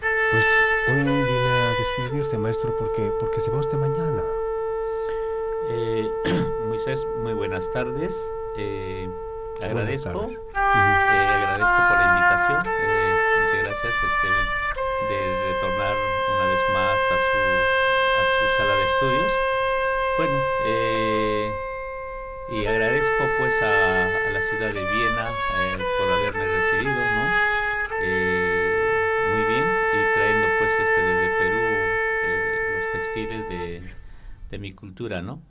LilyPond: \new Staff \with { instrumentName = "oboe" } { \time 4/4 \tempo 4 = 57 a'4 b'4 a'2~ | a'1~ | a'2 g'4 f'4 | a'4 d''4 c''2~ |
c''1~ | c''4. a'2 d''8 | cis''8 b'8 a'8 gis'4 a'4.~ | a'1 | }